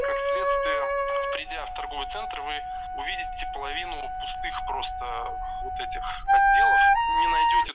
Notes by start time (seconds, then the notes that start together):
0.00 C#5
1.39 F#5
6.27 G5
6.94 A#5